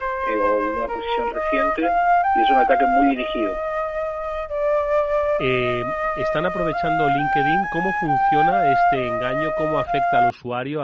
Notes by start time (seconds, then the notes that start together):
0.00 C5
0.87 A#4
1.32 D#5
1.81 F5
2.23 G5
2.68 F5
3.15 D#5
4.49 D5
5.38 D#5
6.72 F5
7.17 G5
7.61 G#5
8.07 G5
8.51 F5
8.95 D#5
9.86 F5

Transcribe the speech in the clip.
eh, o una posición reciente, y es un ataque muy dirigido. Eh, ¿Están aprovechando LinkedIn? ¿Cómo funciona este engaño? ¿Cómo afecta al usuario?